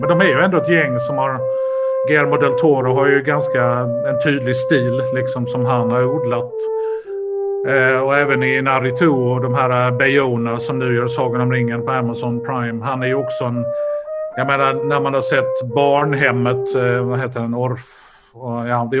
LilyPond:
\new Staff \with { instrumentName = "horn" } { \time 4/4 \tempo 4 = 111 c''4 d''4. c''4. | b'4 g'4 c''4 d''4 | c''2 b'2 | a'4 g'2 a'4 |
b'2. ais'4~ | ais'1 | dis''4 d''4 dis''8 f''8 ais'4 | c''4 ais'8 gis'8 g'2 | }